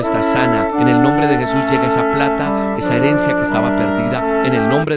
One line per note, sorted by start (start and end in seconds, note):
0.00 0.70 C#4
0.00 0.69 E4
0.00 3.47 A4
0.00 0.70 E5
0.70 1.39 D4
0.70 1.43 D4
0.70 1.40 F#5
1.40 2.43 A3
1.40 2.78 C#4
1.40 2.78 E5
2.43 2.78 G3
2.78 3.49 F3
2.78 4.15 D4
2.78 3.49 D5
3.47 4.16 G3
3.47 4.16 A#4
3.47 4.84 E5
4.15 4.84 A3
4.15 4.84 C#4
4.15 4.50 A4
4.54 4.84 G4